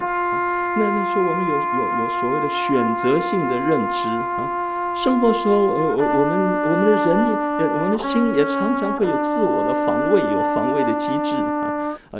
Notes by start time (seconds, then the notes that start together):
0.00 F4
5.98 D4
8.01 C#4
9.01 D4